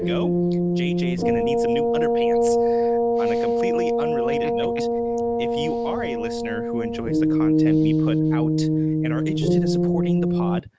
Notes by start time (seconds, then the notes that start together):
0.00 F3
1.21 A#3
7.05 D#3
9.44 F3